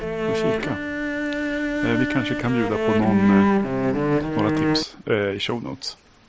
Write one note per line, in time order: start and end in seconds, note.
0.00 0.61 A3
0.61 2.43 D4
2.45 2.71 A#3
2.71 3.02 A3
3.04 3.63 G3
3.63 3.94 C3
3.94 4.22 D3
4.22 4.82 D#3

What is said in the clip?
och kika. Eh, vi kanske kan bjuda på någon, eh, några tips eh, i show notes.